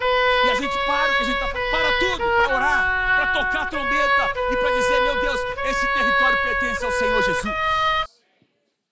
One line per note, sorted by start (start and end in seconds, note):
0.00 0.62 B4
0.62 1.54 C#5
1.54 2.16 B4
2.18 2.48 A#4
2.48 3.72 F#4
3.73 4.34 C#5
4.35 5.56 B4
5.56 6.80 C#5
6.80 7.42 B4
7.45 8.06 D#5